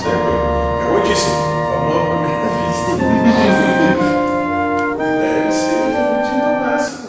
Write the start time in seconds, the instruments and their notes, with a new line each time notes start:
0.00 tuba A#3, trombone F4, horn D5, trumpet A#5
2.97 tuba C4, trombone D#4, horn C5, trumpet A5
3.47 trumpet G5
3.96 tuba D4, trombone F4, trumpet F5
4.47 horn A#4
4.94 tuba D#4, trombone D#4, trumpet G5
5.45 horn C5
5.91 tuba B3, trombone D4, horn D5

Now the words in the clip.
ser, eu disse, amor à primeira vista. deve ser fudido ao máximo,